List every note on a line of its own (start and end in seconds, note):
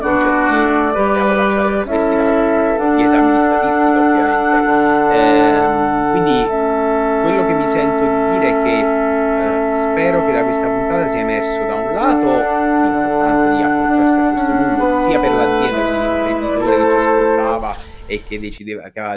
0.00 0.48 B3
0.00 0.93 D4
0.00 0.93 F#4
0.00 1.85 D5
0.50 0.96 A3
0.93 1.84 G3
0.93 1.86 G4
0.93 1.86 B4
1.84 2.76 C#4
1.84 2.78 E4
1.84 14.78 A4
1.84 2.78 E5
2.78 6.47 D4
2.78 4.63 D4
2.78 6.47 F#5
4.65 6.45 D3
6.45 11.99 A3
6.45 12.00 C#4
6.45 12.02 E5
11.99 12.92 D4
11.99 15.69 D4
11.99 15.71 F#5
12.92 13.84 D3
13.87 14.34 D4
14.34 14.78 C#4
14.78 15.22 B3
14.78 16.60 B4
15.22 15.69 A3
15.70 16.62 G#3
15.70 17.55 E4
15.70 16.40 E5
16.41 16.64 D5
16.60 17.57 A3
16.60 17.52 A4
16.60 17.58 C5